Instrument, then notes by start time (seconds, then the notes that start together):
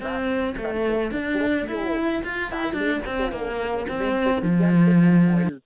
cello
0.00 C4
0.57 A3
1.11 D4
1.67 E4
2.23 F4
2.51 E4
2.73 D4
3.05 C4
3.31 A#3
3.88 C4
4.42 F3